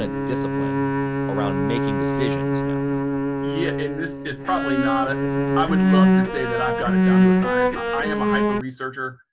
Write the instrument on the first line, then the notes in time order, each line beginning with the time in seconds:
cello
0.00 C#3
4.47 C#4
5.07 C#3
5.68 F#3
6.25 A#3
6.86 F#3
7.43 B3
7.74 A#3
8.03 G#3